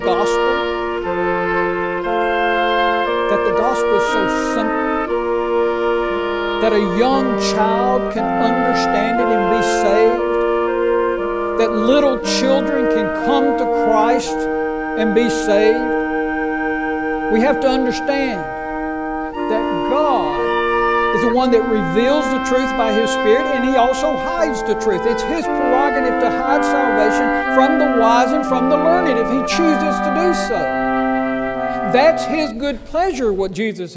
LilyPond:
<<
  \new Staff \with { instrumentName = "flute" } { \time 4/4 \tempo 4 = 59 d''4 c''4 f''4 d''4 | dis''4 d''2 dis''4 | f''2 d''8 c''8 d''4 | dis''4 f''4 g''2~ |
g''2. ais''4~ | ais''4 g''2.~ | g''4 f''2 e''4 | d''2 e''2 | }
  \new Staff \with { instrumentName = "oboe" } { \time 4/4 ais'4 a'4 c''4. ais'8~ | ais'8 a'8 ais'2. | a'4 c''4 ais'2~ | ais'1~ |
ais'1 | d''4 c''2.~ | c''8 b'8 a'4 g'2 | a'4 g'2. | }
  \new Staff \with { instrumentName = "clarinet" } { \time 4/4 f'1 | dis'4 f'2 g'4 | c'4 f'2. | dis'4. d'8 dis'2~ |
dis'2. f'4~ | f'4 e'2.~ | e'4 f'8 e'8 d'4 c'4~ | c'4 b4 c'4 b4 | }
  \new Staff \with { instrumentName = "bassoon" } { \time 4/4 ais4 f4 a4 ais4 | c'4 ais4 gis4 g4 | f4 a4 ais4 gis4 | g8 dis8 ais4 dis2~ |
dis2 dis'4 d'4 | ais4 c'2. | a4 d'8 c'8 b4 c'4 | f4 g4 c2 | }
>>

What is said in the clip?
gospel? That the gospel is so simple that a young child can understand it and be saved, that little children can come to Christ and be saved. We have to understand that God is the one that reveals the truth by His Spirit, and He also hides the truth. It's His prerogative to hide salvation from the wise and from the learned if He chooses to do so. That's His good pleasure, what Jesus